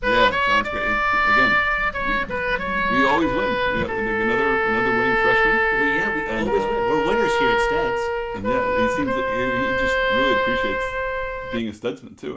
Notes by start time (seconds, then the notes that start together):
0.02 B4
0.31 C#5
0.64 D5
1.93 C#5
2.29 B4
2.58 C#5
3.21 B4
3.87 A4
6.46 A#4
8.43 B4
9.06 C5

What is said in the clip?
Yeah, John's great. Again, we we always win. We another another winning freshman, We yeah, we And, always uh, win. We're winners here at Steads. And yeah, he seems he just really appreciates being a Steadsman too.